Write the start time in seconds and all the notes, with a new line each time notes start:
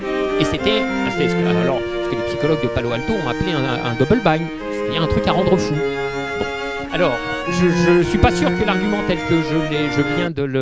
0.00 C4 D#4 G4 D#5
0.29 A#3 D4
0.56 A3 C4 C5 F5
0.87 G3 A#4
1.11 F3 F4 A4
1.43 D#5
1.72 A#3 A#4 D5
2.31 A#2
2.84 D#3 D#4 G5
4.57 G#3 G#4 C5
5.14 G#2
5.71 C#3 C#4 F5
6.29 C#4
6.87 A#3 C#5 F#5
7.14 D#4
7.45 F3 F4 G#5
7.70 B4
8.02 D#3 A#4 F#5
8.29 F3
8.57 F#3 D#4
8.85 G#3
9.15 A#3 F5
9.45 D#5
9.72 A#2 D4 F5
10.02 G#4